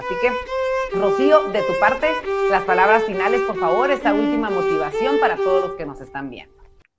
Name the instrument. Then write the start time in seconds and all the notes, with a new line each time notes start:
violin
0.00 B4
0.46 C5
0.89 G4
1.55 C5
2.01 B4
2.24 G4
2.67 A4
3.12 G4
3.55 F#4
4.02 D4
4.47 G4
4.92 A4
5.36 G4